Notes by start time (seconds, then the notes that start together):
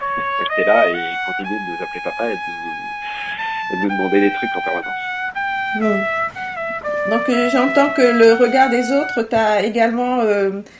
0.00 C#5
0.49 D#5
0.94 F#5
1.43 G#5
3.37 A5
3.88 G5
4.82 F#5
5.34 G5
5.80 E5
6.35 F#5
6.56 E5
6.83 D5
7.31 E5
8.27 F#5